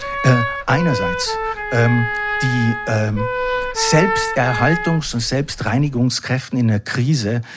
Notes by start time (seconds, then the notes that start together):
0.00 C#5
0.67 B4
1.26 A4
1.55 G#4
3.16 B4
3.74 A4
4.39 G#4